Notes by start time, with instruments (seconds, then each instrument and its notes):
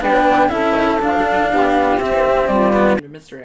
0.00 cello B3 D4, saxophone B4, flute G5
0.48 cello C#4 E4, saxophone A4, flute E5
0.99 cello D4, flute F5
1.50 cello B3, saxophone G4
1.97 cello C4, flute E5
2.47 cello G3, saxophone F4, flute D5
2.73 cello B3